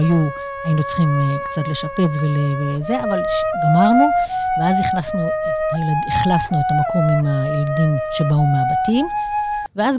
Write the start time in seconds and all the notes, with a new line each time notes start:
0.00 C#5
2.80 D#5
3.52 F5
4.26 F#5
5.03 D#5
5.73 G#5
6.49 F#5
6.84 E5
7.22 D#5
8.35 F#5
8.92 G#5